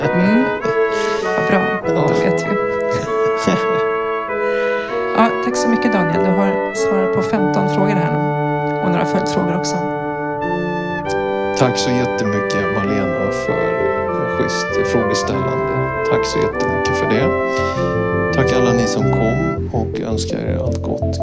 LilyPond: <<
  \new Staff \with { instrumentName = "trumpet" } { \time 4/4 \tempo 4 = 98 b'4 cis''4 dis''4 e''4~ | e''4 cis''2 b'4 | cis''4 d''4 e''2 | fis''1~ |
fis''4 a''4 g''2 | d''4 e''2 d''4~ | d''4 c''2 d''4 | e''4 d''2 e''4 | }
  \new Staff \with { instrumentName = "horn" } { \time 4/4 fis'8 gis'8 a'2 gis'4 | b'4 a'2 b'4 | fis'2 b'4 a'4~ | a'1~ |
a'2 b'2~ | b'4 c''2. | b'4 g'4 a'4 g'4~ | g'4 a'4 g'2 | }
  \new Staff \with { instrumentName = "trombone" } { \time 4/4 dis'4 e'4 fis'4 b4 | e'1~ | e'4 d'2 cis'4 | d'1~ |
d'1 | g'2 a'2 | g'8 f'8 e'2 d'4 | c'2 b4 g4 | }
  \new Staff \with { instrumentName = "tuba" } { \time 4/4 b4 a8 gis8 fis4 e4 | gis4 a2 gis4 | ais4 b4 g4 a4 | d1~ |
d4 f4 g2~ | g4 c'8 b8 a8 g8 f4 | g4 c4 a4 b4 | c'4 f4 g4 c4 | }
>>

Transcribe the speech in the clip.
mm. Vad bra, då vet vi. Ja, tack så mycket Daniel. Du har svarat på 15 frågor här nu. Och några följdfrågor också. Tack så jättemycket Malena för eh, schysst frågeställande. Tack så jättemycket för det. Tack alla ni som kom och önskar er allt gott.